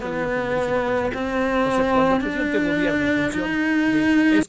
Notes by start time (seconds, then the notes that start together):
0.00 B3
1.14 C4
2.20 D4
3.32 D#4